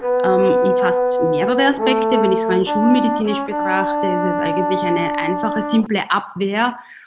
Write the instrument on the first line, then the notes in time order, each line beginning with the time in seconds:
trombone
0.00 B3
1.78 A3
2.65 D4
3.24 C#4
3.49 D4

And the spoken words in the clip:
ähm, umfasst mehrere Aspekte. Wenn ich es rein schulmedizinisch betrachte, ist es eigentlich eine einfache, simple Abwehr